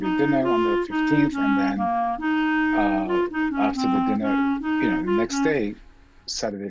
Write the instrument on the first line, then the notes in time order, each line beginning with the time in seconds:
clarinet
0.00 D#4
0.42 F4
0.88 D#4
1.31 C#4
1.75 A#3
2.18 D#4
3.06 F4
3.30 D#4
3.50 C#4
3.73 C4
4.19 C#4
4.60 D#4
5.04 F4
5.29 C#4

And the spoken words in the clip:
be dinner on the 15th. And then uh, after the dinner, you know, the next day, Saturday,